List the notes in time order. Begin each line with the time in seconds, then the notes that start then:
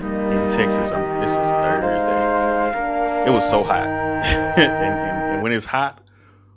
0.00 G3 A#3 D#4 D#5
0.90 D#3 D#4 G4
1.80 G#3 C5 F5
2.72 A#3 D4 A#4
3.64 D#3 D#4 G5